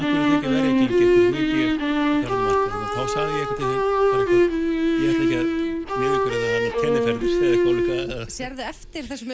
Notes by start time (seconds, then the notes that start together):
0.00 D4
0.42 C4
0.89 F4
1.32 D#4
1.79 D4
2.28 G4
2.69 G#4
3.60 G4
4.26 F4
4.48 E4
5.89 G4
6.29 A#4
6.73 A#3
7.20 F4